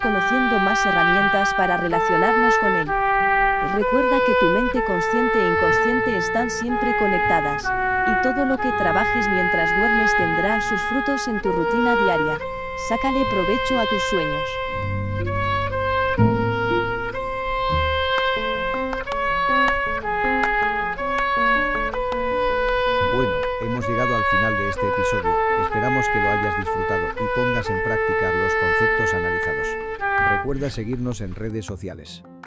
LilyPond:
\new Staff \with { instrumentName = "oboe" } { \time 4/4 \tempo 4 = 63 g'2 a'4 g'4 | b'4 a'2 gis'4 | fis'4 gis'2. | ais'4 c''2. |
cis''8 c''8 ais'4 c''2 | cis''4 gis'4 cis''4 b'4~ | b'4 cis''4 b'8 a'8 gis'4 | a'8 b'8 a'2~ a'8 g'8 | }